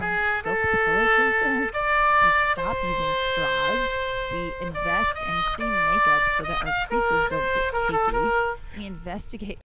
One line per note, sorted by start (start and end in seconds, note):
0.00 0.43 G#4
0.43 1.72 A4
1.73 2.56 D5
2.56 4.71 C5
4.74 5.14 D5
5.14 5.57 D#5
5.59 6.43 D5
6.43 6.64 D#5
6.65 6.86 F5
6.90 7.30 A#4
7.30 7.72 C5
7.72 7.91 A#4
7.91 8.12 A4
8.12 8.55 A#4